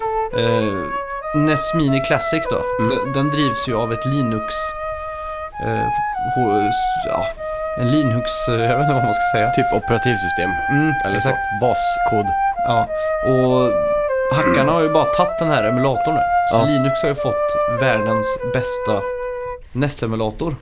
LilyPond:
\new Staff \with { instrumentName = "flute" } { \time 4/4 \tempo 4 = 98 a'8 b'8 cis''4 dis''4 e''4 | b'4 cis''4 dis''2~ | dis''4 gis''4 fis''4. e''8 | dis''2 f''2 |
g''2. f''4 | g''8 f''8 dis''4 d''4 c''4 | d''4 e''4 f''4 e''4 | d''4 c''4 b'2 | }